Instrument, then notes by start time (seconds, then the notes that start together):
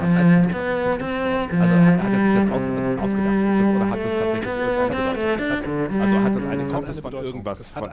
cello
0.00 F3
0.52 B3
1.00 C4
1.51 F3
1.99 G3
2.49 C3
2.99 G3
3.93 A3
4.44 B3
4.92 C4
5.15 A3
5.38 D4
5.65 D3
5.89 G3
6.37 C#3